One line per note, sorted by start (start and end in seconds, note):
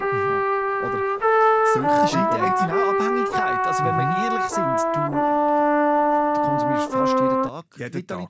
0.00 1.19 G4
1.21 1.81 A4
1.81 2.11 D4
2.11 2.39 E4
2.39 2.69 F#4
2.70 3.30 G4
3.32 4.51 F#4
4.51 5.11 E4
5.12 6.90 D4
6.90 7.49 C4